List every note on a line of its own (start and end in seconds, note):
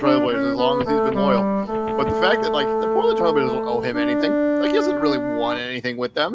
0.00 0.28 D4
0.30 0.56 C#4
0.56 0.84 B3
0.84 1.12 A3
1.13 1.66 G3
1.66 3.90 A3
3.92 5.60 D4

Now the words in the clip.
Trailblazers as long as he's been loyal. But the fact that like the Portland Trailblazers don't owe him anything, like he hasn't really won anything with them.